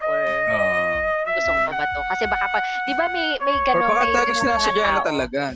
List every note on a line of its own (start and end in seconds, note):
0.00 1.25 D#5
1.25 1.67 E5
1.71 3.39 F#5
3.39 5.06 C#5